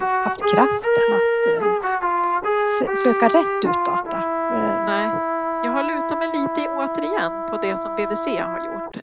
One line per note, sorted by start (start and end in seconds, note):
0.00 0.38 F#4
0.41 0.81 G#4
0.83 1.61 A#4
1.61 1.81 G#4
1.82 2.02 F#4
2.02 2.42 F4
2.44 2.85 G#4
2.87 3.65 G4
3.65 4.05 F4
4.05 8.92 E4